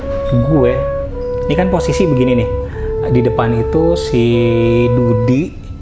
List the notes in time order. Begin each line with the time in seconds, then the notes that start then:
0.00 C#5
1.11 B4
2.72 A4
4.30 B4